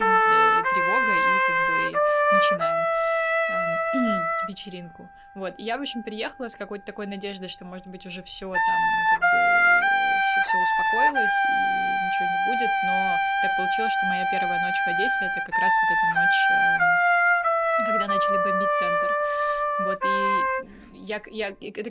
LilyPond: \new Staff \with { instrumentName = "trumpet" } { \time 4/4 \tempo 4 = 93 a'4 c''2 d''4 | e''2. g''4~ | g''1~ | g''4~ g''16 a''4 f''4 g''8.~ |
g''16 a''4 g''2~ g''8.~ | g''1 | a''4 g''4 f''4 e''4 | d''2. c''4 | }